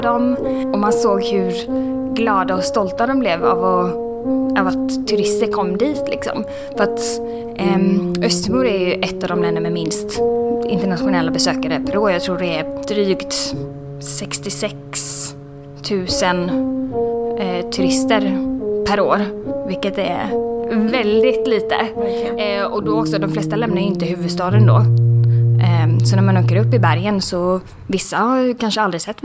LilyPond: \new Staff \with { instrumentName = "tuba" } { \time 4/4 \tempo 4 = 71 cis'8 c'8 ais4 c'4 cis'4 | ais4 c'4 gis4 cis'4 | ais4 f4 fis4 gis4 | ais4 c'4 cis'2 |
cis2. cis'8 c'8 | ais4 c'4 gis4 cis'4 | ais4 a4 ais4 dis4 | f4 ais,2. | }